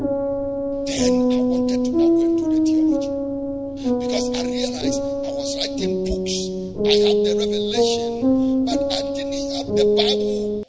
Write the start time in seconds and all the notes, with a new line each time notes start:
0.00 C#4
0.97 B3
1.92 E4
2.41 D#4
2.88 C#4
3.84 B3
4.83 C#4
5.78 F#3
6.77 G#3
7.73 A#3
8.21 C4
8.71 C#4
9.68 G#3